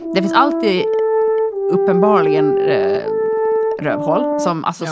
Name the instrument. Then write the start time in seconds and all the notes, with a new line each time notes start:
horn
0.00 E4
0.76 A4
1.52 G4
3.02 A4
3.79 D4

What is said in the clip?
Det finns alltid uppenbarligen eh, rövhål som, alltså, Ja.